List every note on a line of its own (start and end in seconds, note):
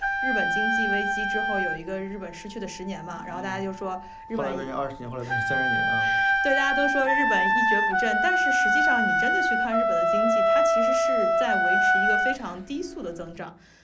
0.00 1.76 G5
1.76 5.28 A5
5.28 7.05 G5
7.05 7.91 A5
7.91 9.68 F#5
9.70 11.46 E5
11.46 12.34 F#5